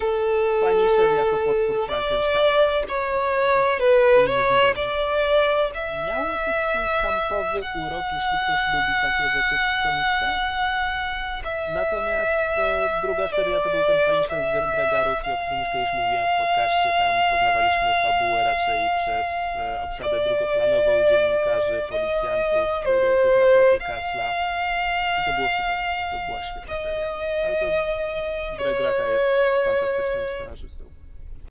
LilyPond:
\new Staff \with { instrumentName = "violin" } { \time 4/4 \tempo 4 = 63 a'2 d''4 cis''4 | b'8 cis''8 d''4 e''2 | fis''1 | e''2 d''4 e''4 |
f''1~ | f''4 d''2 dis''4 | c''4 f''2. | dis''2 cis''2 | }